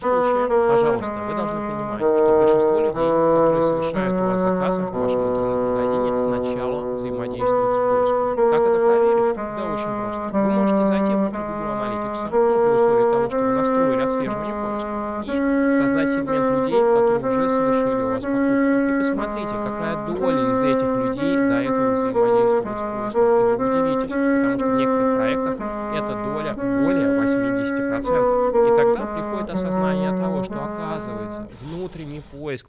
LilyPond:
\new Staff \with { instrumentName = "bassoon" } { \time 4/4 \tempo 4 = 61 b8 ais8 gis4 dis4 e4 | fis4 b,2~ b,8 b8~ | b8 ais4 gis4 g4 gis8~ | gis8 ais4 c'4 gis4 cis'8~ |
cis'8 c'8 ais8 c'4 cis'4 gis8~ | gis8 c'4 cis'8 c'8 ais8 gis8 ais8 | c'8 cis'8 c'4 gis4 cis'4~ | cis'8 b8 ais8 gis8 fis4 gis4 | }